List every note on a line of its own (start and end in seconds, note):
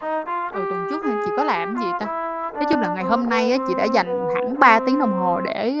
0.01 0.26 D#4
0.26 0.51 F4
0.53 1.02 G4
1.02 1.52 G#4
1.53 1.76 G4
1.76 2.01 F4
2.03 2.53 E4
2.54 2.99 D4
2.99 3.24 C4
3.28 3.54 B3
3.54 4.04 C4
4.04 4.54 B3
4.55 5.54 C4